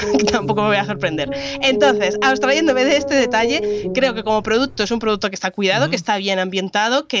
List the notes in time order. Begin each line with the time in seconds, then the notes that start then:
0.00 G#3
0.41 C#3
1.25 C#4
1.69 G#3
2.97 C#4
3.16 B3
3.38 A#3
3.56 G#3
3.83 F#3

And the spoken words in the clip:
que tampoco me voy a sorprender. Entonces, abstrayéndome de este detalle, creo que como producto es un producto que está cuidado, que está bien ambientado, que